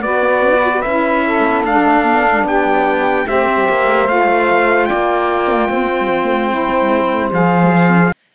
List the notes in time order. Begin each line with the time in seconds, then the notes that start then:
0.00 B3 F#4 B4 D5
0.81 C#4 E4 E5
1.25 A4
1.63 D4 F5
2.43 B3 G4 G5
3.26 C4 G4 C5 E5
3.68 A#3
4.07 A3 F4 F5
4.85 D5 G5
4.92 A#3
5.69 C4 C5
6.49 E4
7.31 F3 G#4 F5